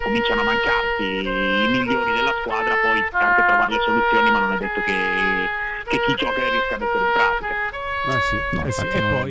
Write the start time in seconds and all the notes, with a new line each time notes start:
0.00 A#4
1.25 C5
1.86 A#4
2.49 A4
3.12 F4
3.69 A#4
4.61 G#4
5.86 A#4
6.17 C5
6.80 A#4
7.41 G#4
7.72 C#5
8.68 C5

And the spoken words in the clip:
cominciano a mancarti i migliori della squadra, poi anche trovare le soluzioni, ma non è detto che, che chi gioca le riesca a mettere in pratica. Ah sì, no, eh sì. e non, poi